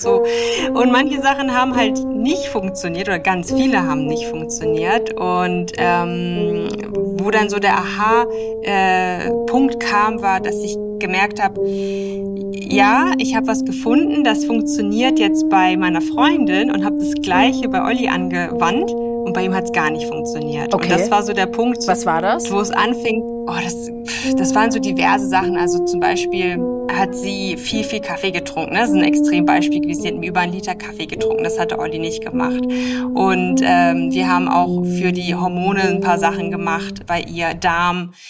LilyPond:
\new Staff \with { instrumentName = "tuba" } { \time 4/4 \tempo 4 = 52 ais8 c'8 cis'8 c'8 cis'4 c'8 ais8 | a4 ais8 gis8 g4 a4 | ais4 gis4 g4 c'4 | d'4 dis'4 d'4 c'4 |
ais1~ | ais4 c'4 f'4 b4 | cis'4 d'4 gis4 a4 | b4 c'4 f4 g4 | }